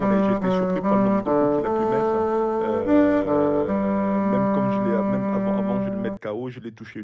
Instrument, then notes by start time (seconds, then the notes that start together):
bassoon
0.00 G3
0.40 F#3
0.82 G3
1.24 D3
1.62 A3
2.85 D4
3.24 D3
3.67 G3